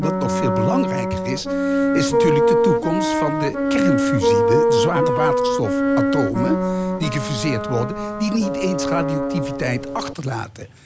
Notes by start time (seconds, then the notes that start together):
0.00 F#3
1.44 C#4
2.10 A#3
2.81 D#4
3.52 C#4
4.20 A#3
4.91 B3
5.61 C#4
6.33 F#3
7.00 G#3
8.39 C#3